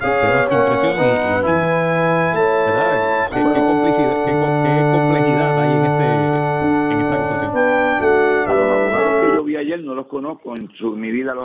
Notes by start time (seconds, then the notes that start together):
0.00 C#4 G#4 C#5 F5
0.27 B3
0.47 A#3 C#4 F#5
0.94 B3 D#4 B4
1.42 E3 E4 G#5
2.32 A3 C#5 A5
3.30 D4 A4 F#5
4.25 D3
6.61 D4
7.08 C#4
7.52 B3 B4 G5
7.99 A3 F#4 F#5
8.45 G3 B4 E5
8.92 A3 C#4 A4
9.18 G4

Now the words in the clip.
denos su impresión y, y, ¿verdad? ¿Qué, Bueno. qué complicidad, qué, co- qué complejidad hay en este en esta acusación? A los abogados que yo vi ayer no los conozco, en su, mi vida los